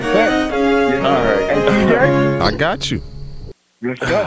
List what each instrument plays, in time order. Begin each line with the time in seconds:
0.00 double bass A#3, cello D#4, violin C#5 F#5
0.25 double bass C4, violin D#5
0.49 cello C#4, double bass C#4, violin G#4 F5
0.98 double bass F#3, violin A#4 D#5
1.50 double bass G#3, cello C4, violin G#4
1.76 violin F#4
1.99 double bass C#3, cello G#3, violin F4 C#5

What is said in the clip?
Yes, sir. Yes, sir. All right. And TJ, I got you. Let's go.